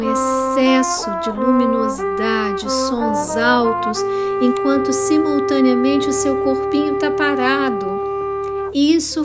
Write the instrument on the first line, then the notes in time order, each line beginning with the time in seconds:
trombone
0.00 C4
0.64 F4
1.01 E4
1.34 C4
1.97 G4
2.63 C4
2.99 D4
3.26 D#4
3.63 F4
3.94 G4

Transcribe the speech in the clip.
excesso de luminosidade, sons altos, enquanto simultaneamente o seu corpinho está parado. Isso